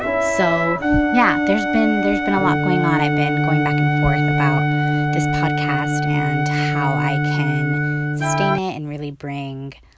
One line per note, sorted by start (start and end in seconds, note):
0.00 0.81 C#4
0.00 0.82 E4
0.00 8.58 A4
0.00 0.78 E5
0.81 2.36 D4
0.81 8.19 D4
0.81 8.20 F#5
2.37 8.58 D3
8.19 8.58 E4
8.19 8.58 G5